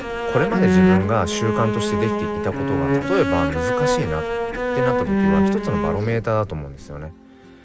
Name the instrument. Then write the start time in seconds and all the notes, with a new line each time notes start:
cello
0.00 A#3
0.53 F#3
1.01 G#3
2.52 C#3
3.02 C#4
3.52 B3
4.03 A#3
4.55 B3
5.05 G3
5.56 G#3